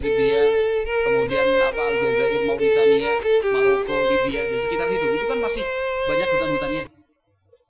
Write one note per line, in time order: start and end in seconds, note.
0.02 0.85 A4
0.85 1.28 A#4
1.29 1.72 C5
1.72 2.57 A#4
2.58 3.00 A4
3.00 3.21 A#4
3.23 3.42 A4
3.42 3.85 G4
3.87 4.30 C5
4.31 5.56 A#4
5.56 6.85 C5